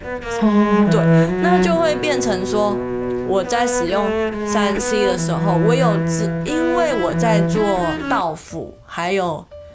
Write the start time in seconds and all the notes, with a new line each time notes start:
0.03 B3
0.22 A#3
0.43 G#3
0.86 E3
1.28 F#3
1.72 B2
3.44 B3
3.89 A3
4.32 G#3
4.77 B3
5.16 E3
6.48 B3
6.88 E4
7.11 E3
7.57 E4
7.79 D#4
8.00 C#4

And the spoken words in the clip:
子。哦、对，那就会变成说我在使用 三 C 的时候，我有只，因为我在做到府还有